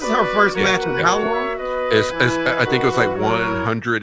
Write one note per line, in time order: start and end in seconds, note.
0.00 0.52 B3
0.00 2.12 F#4
0.00 0.52 B4
0.00 0.54 D5
0.54 1.58 A#3
0.54 0.79 C#5
0.54 1.32 F#5
0.79 1.04 B4
1.04 1.57 C#5
1.32 1.57 E5
1.57 2.11 B3
1.57 3.16 B4
1.57 2.10 D#5
2.10 2.64 E3
2.10 2.62 E4
2.10 2.62 G#5
2.62 2.90 D#3
2.62 3.41 F#4
2.62 3.15 F#5
2.90 3.16 E3
3.15 3.67 F#3
3.15 3.67 A#4
3.15 3.67 C#5
3.42 3.67 E4